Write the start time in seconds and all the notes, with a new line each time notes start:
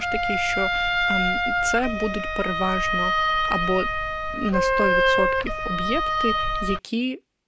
0.00 F5
1.82 D#5
4.52 C5
5.46 D#5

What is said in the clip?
ж таки, що ем, це будуть переважно або на 100% об'єкти, які